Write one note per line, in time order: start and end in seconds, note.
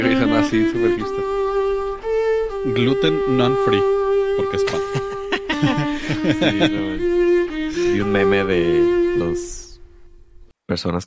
0.00 0.24 C4
0.24 0.49 D4
0.51 0.74 E4
0.74 0.99 F4
1.00 2.00 G4
2.03 2.49 A4
2.49 5.49 G4
5.49 5.99 D4
6.02 6.98 D#4
6.98 7.48 F4
7.49 7.74 D#4
7.74 7.99 F4
8.00 8.50 G4
8.50 9.50 F4